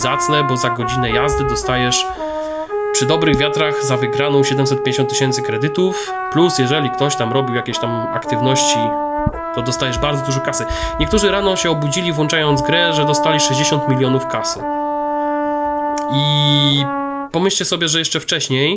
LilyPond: \new Staff \with { instrumentName = "trombone" } { \time 4/4 \tempo 4 = 111 f'4. fis'8 gis'4 fis'4 | dis'4 gis'2.~ | gis'2.~ gis'16 fis'8.~ | fis'2~ fis'16 e'4 d'8.~ |
d'4~ d'16 e'2~ e'8.~ | e'2. d'4~ | d'2 e'4 d'4~ | d'2. cis'4 | }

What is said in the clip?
zacne, bo za godzinę jazdy dostajesz przy dobrych wiatrach za wygraną 750 tysięcy kredytów, plus jeżeli ktoś tam robił jakieś tam aktywności, to dostajesz bardzo dużo kasy. Niektórzy rano się obudzili włączając grę, że dostali 60 milionów kasy. I pomyślcie sobie, że jeszcze wcześniej,